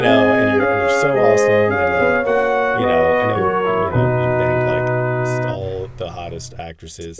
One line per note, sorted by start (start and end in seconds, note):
0.00 0.59 C4
0.00 2.22 G#4
0.00 0.56 D#5
0.00 0.59 G#5
0.59 1.13 C#4
0.59 1.14 C#5
0.59 1.14 F5
1.13 1.68 G#3
1.13 1.70 C5
1.13 1.70 D#5
1.68 1.96 C#4
1.68 2.82 C#5
1.68 2.25 F5
1.99 2.24 B3
2.24 2.78 A#3
2.24 3.64 F#4
2.24 2.81 F#5
2.78 3.34 B3
2.78 3.37 B4
2.78 3.34 D#5
3.34 3.90 F#3
3.34 3.91 A#4
3.34 3.89 C#5
3.64 3.92 E4
3.90 5.60 B2
3.90 5.60 D#4
3.90 5.58 F#4
3.90 5.57 B4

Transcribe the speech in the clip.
know, and you're and you're so awesome, and like, you know, I know, you know, you banged like all the hottest actresses.